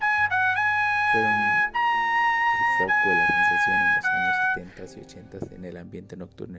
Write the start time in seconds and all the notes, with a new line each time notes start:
0.00 G#5
0.30 F#5
0.55 G#5
1.73 A#5
2.87 G#5
4.02 F#5